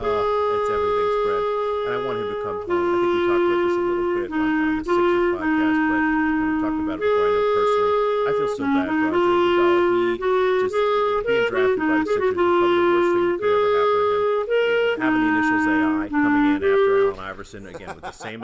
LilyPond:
\new Staff \with { instrumentName = "clarinet" } { \time 4/4 \tempo 4 = 112 gis'1~ | gis'4 f'2. | dis'4 f'4 dis'2~ | dis'4 gis'2. |
cis'8 dis'8 f'2 fis'4 | gis'4 ais'8 fis'8 dis'8 gis'16 fis'16 f'4~ | f'4 gis'2 ais'4 | dis'2 d'4 g'4 | }